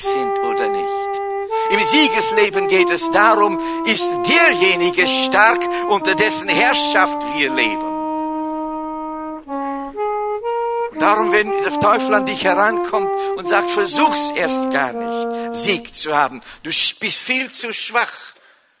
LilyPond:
\new Staff \with { instrumentName = "saxophone" } { \time 4/4 \tempo 4 = 121 g'2. a'4~ | a'4 g'8 f'8 e'2 | f'2 c'4 f'4 | dis'4 d'2 dis'4~ |
dis'2. cis'4 | gis'4 ais'4 dis'8 f'8 g'8 d'8 | c'4 d'8 f'8 g'4 f'4 | d'4 c'4 ais2 | }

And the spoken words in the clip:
sind oder nicht. Im Siegesleben geht es darum, ist derjenige stark, unter dessen Herrschaft wir leben. Und darum, wenn der Teufel an dich herankommt und sagt, versuch's erst gar nicht, Sieg zu haben, du bist viel zu schwach,